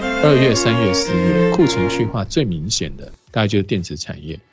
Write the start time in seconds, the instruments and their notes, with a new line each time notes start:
0.00 cello A3, viola C4, violin C5 F5
0.28 violin D#5
0.51 cello A#3, viola C#4, violin F4 C#5
0.80 violin A#4
1.05 cello F3, viola D#4, violin C5
1.32 violin A4
1.58 cello A#2, viola C#4, violin F4 A#4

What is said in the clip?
二月、三月、四月库存去化最明显的，大概就是电子产业。